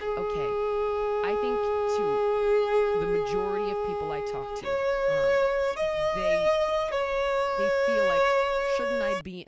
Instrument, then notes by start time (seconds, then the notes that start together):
violin
0.00 G#4
4.64 C#5
5.76 D#5
6.91 C#5